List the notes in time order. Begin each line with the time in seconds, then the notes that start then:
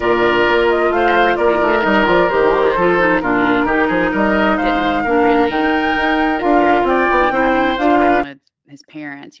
0.00 A#2 F4 A#4 D5
0.47 A#3
0.69 D#5
0.89 A3 C5 F5
1.36 A#3 A#4 D5
1.62 A3
1.82 G3 D#4 D#5
2.04 F3 F4 D5
2.29 D#3 G4 C5
2.75 F3 F4 A4
2.98 D#4
3.20 A#2 D4 F4 A#4
3.64 D#3 D#4 G4
3.87 F3 G#4
4.11 G3 A#4 D#5
4.57 G#3 C5 F5
5.04 A#3 D4 A#4
5.49 D#3 D#4 G5
5.96 D#4
6.38 D4 F4 F5
6.83 C4 D5 G5
7.11 B3
7.30 C4 E4 C5
7.78 D4 F4 F5
7.99 B4